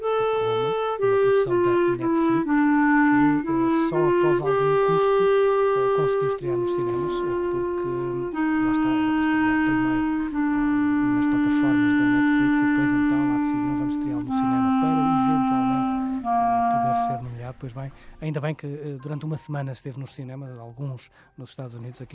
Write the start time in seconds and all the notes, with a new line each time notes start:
0.00 A4
0.98 G4
1.47 F4
1.98 E4
2.45 D4
3.43 E4
3.91 F4
4.42 G4
6.39 F4
8.32 D#4
10.31 D4
14.25 C4
16.21 A#3